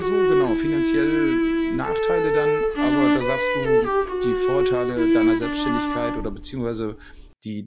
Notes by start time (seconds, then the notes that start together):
0.00 F#4
0.46 E4
1.84 A4
2.75 D4
3.20 B4
3.65 A4
3.84 G4
4.07 F#4
4.96 E4
5.41 D4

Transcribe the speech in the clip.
so, genau, finanziell Nachteile dann, aber da sagst du, die Vorteile deiner Selbstständigkeit oder beziehungsweise die,